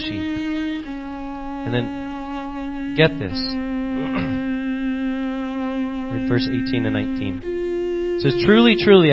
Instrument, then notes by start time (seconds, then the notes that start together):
viola
0.00 D#4
0.84 C#4
3.28 C4
7.43 F4